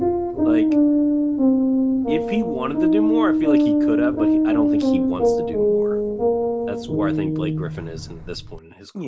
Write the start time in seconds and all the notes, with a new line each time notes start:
0.00 F4
0.37 D#4
0.69 D4
1.38 C4
2.04 A#3
2.73 D#4
3.43 D4
4.16 D#4
4.50 D4
4.81 C4
5.19 A#3
5.52 G#3
6.18 A#3
6.88 D#3